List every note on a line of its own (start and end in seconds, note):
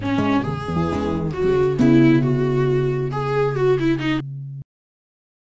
0.01 0.43 C#4
0.43 1.32 G#4
1.33 1.77 F#4
1.80 2.22 E4
2.22 3.11 F#4
3.11 3.55 G#4
3.55 3.78 F#4
3.79 3.99 E4
3.99 4.20 D#4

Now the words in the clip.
um pouco em mim.